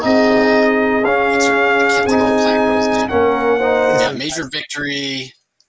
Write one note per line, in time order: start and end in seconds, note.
0.00 1.03 C4
0.00 1.02 D#4
0.00 3.09 G#4
0.00 1.04 D#5
1.03 2.05 C#4
1.03 2.08 C#4
1.03 2.06 F5
2.06 3.07 C4
2.06 3.09 D#4
2.06 3.07 G#5
3.08 4.08 A#3
3.08 3.60 C#4
3.08 3.58 A#4
3.08 4.08 F#5
3.58 4.08 D#4
3.58 4.08 C5